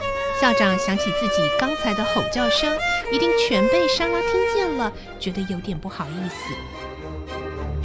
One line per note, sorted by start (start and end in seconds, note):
0.00 0.94 C#5
0.95 1.63 D5
1.63 2.34 D#5
2.36 2.57 D5
2.57 2.79 D#5
2.79 3.02 F5
3.05 3.50 A#4
3.50 3.97 C5
3.99 4.93 A#4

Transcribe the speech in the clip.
校长想起自己刚才的吼叫声，一定全被莎拉听见了，觉得有点不好意思。